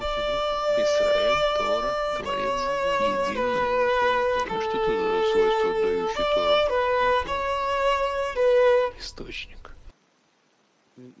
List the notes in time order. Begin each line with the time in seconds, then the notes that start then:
0.00 D5
2.25 C#5
3.35 B4
4.48 A4
6.15 D5
6.69 B4
7.27 C#5
8.35 B4